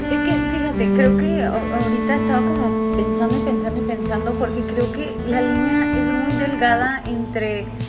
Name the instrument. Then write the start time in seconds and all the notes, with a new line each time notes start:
double bass
0.00 D4
0.72 G3
1.54 A3
5.30 D4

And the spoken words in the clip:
Es que fíjate, creo que ahorita estaba como pensando y pensando y pensando porque creo que la línea es muy delgada entre